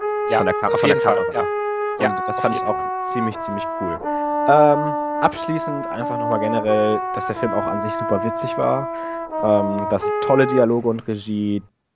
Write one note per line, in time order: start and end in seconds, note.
0.00 0.65 G#4
0.65 1.32 A#4
1.33 1.98 G#4
1.98 3.32 F#4
3.33 4.00 E4
4.02 5.34 D4
5.34 5.99 E4
5.99 6.66 D4
6.68 7.34 F#4
7.34 9.30 E4
9.30 9.96 D#4
10.01 10.68 G#4